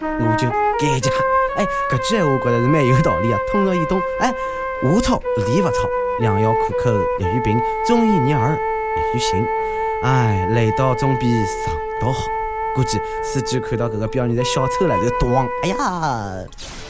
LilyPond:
\new Staff \with { instrumentName = "flute" } { \time 4/4 \tempo 4 = 121 dis'4 gis'8 ais'8 c''4 cis''4 | c''1~ | c''2~ c''8 b'4.~ | b'8 a'4 b'4 a'4.~ |
a'1~ | a'1~ | a'1~ | a'4 b'2. | }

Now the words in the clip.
我就改驾。哎，搿句闲话觉着是蛮有道理啊，通俗易懂。哎，我操，理勿糙，良药苦口利于病，忠言逆耳利于行。哎，累到总比上到好。估计司机看到搿个标语在小丑了，就咣，哎呀，